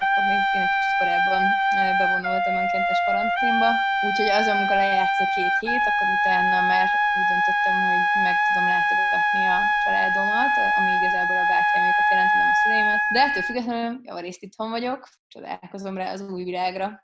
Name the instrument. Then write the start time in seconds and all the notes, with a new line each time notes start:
trumpet
0.00 G5
2.23 F5
3.36 G5
5.65 G#5